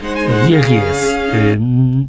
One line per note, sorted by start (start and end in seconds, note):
0.00 0.52 G#3
0.00 0.53 D#4
0.00 0.51 C5
0.00 0.15 F#5
0.15 0.28 G#5
0.30 0.52 F#5
0.51 1.04 C#3
0.51 1.28 C#4
0.51 1.54 G#4
0.51 1.54 F5
1.05 1.54 C#4
1.28 1.54 D#4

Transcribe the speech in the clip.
eh, de IRS eh,